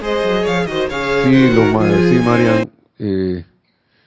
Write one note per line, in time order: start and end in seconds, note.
0.00 0.22 G#3
0.00 0.68 G#4
0.00 0.41 C5
0.00 0.46 D#5
0.23 0.45 F#3
0.41 0.66 F3
0.41 0.64 C#5
0.41 0.66 F5
0.66 0.88 D#3
0.66 0.90 F#4
0.66 0.89 C5
0.66 0.88 D#5
0.89 1.33 C#3
0.89 1.36 G#4
0.89 1.32 C#5
0.89 1.32 F5
1.32 1.78 D#3
1.32 1.76 F#4
1.32 1.54 C5
1.32 1.76 F#5
1.54 1.76 A#4
1.76 2.22 F3
1.76 2.21 F4
1.76 2.24 G#4
1.76 2.63 G#5
2.22 2.63 C4
2.22 2.63 D#4
2.22 2.63 C5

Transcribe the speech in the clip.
Sí, los, sí, Marian, eh,